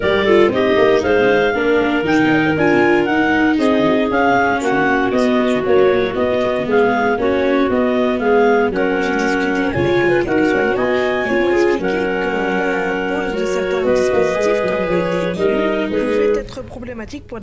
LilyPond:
<<
  \new Staff \with { instrumentName = "clarinet" } { \time 4/4 \tempo 4 = 117 d''4 dis''4 f''2 | g''4 gis''4 fis''4 dis''4 | f''4 fis''4 dis''4 cis''4 | dis''4 f''4 cis''4 dis''4 |
f''4 fis''2 gis''4 | fis''4 gis''2 fis''4~ | fis''2 cis''4 dis''4~ | dis''4 cis''4 dis''4 b'4 | }
  \new Staff \with { instrumentName = "clarinet" } { \time 4/4 ais'8 a'8 g'4 c''4 ais'4~ | ais'2. gis'4~ | gis'4 fis'2.~ | fis'4 gis'4 fis'2 |
gis'4 ais'2 cis''8. b'16 | ais'4 dis''4 cis''8 gis'8 ais'4~ | ais'2. b'4~ | b'2 ais'4 gis'4 | }
  \new Staff \with { instrumentName = "viola" } { \time 4/4 g'8 f'8 dis'2 d'4 | dis'4 f'4 dis'2 | cis'2 b4 fis4 | b2 cis'4 b4~ |
b4 cis'2 f'4 | fis'2 f'4 cis'4~ | cis'2 fis'2 | gis'2 dis'2 | }
  \new Staff \with { instrumentName = "tuba" } { \time 4/4 g4 c'8 ais8 gis4 ais4 | dis4 d'4 dis'4 c'4 | cis'4 ais4 b4 ais4 | b4 gis4 ais4 b4 |
gis4 fis2 cis4 | dis'8 cis'8 b4 cis'4 fis4~ | fis2. b8 ais8 | gis8 fis8 f4 g4 gis4 | }
>>